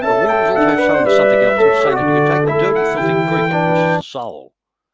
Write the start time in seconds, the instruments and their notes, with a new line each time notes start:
0.00 tuba C#4, trombone A4, horn E5, trumpet A5
0.28 trumpet G5
0.54 tuba D4, trumpet F#5
0.77 trombone B4, horn D5
0.93 trombone C5
1.05 tuba G3, trombone B4, trumpet E5
1.57 tuba A3, trombone A4, horn C#5
1.83 trombone G4
1.91 trombone F#4, trumpet D5
1.98 tuba D3, horn A4
2.47 tuba A3, trombone E4, trumpet E5
2.75 trumpet F#5
2.97 tuba E3, horn G4, trumpet G5
3.27 horn A4
3.50 trombone D4, horn B4